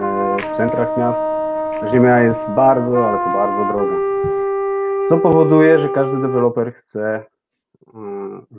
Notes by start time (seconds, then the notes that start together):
0.00 F4
0.41 D#4
2.93 F4
3.77 G4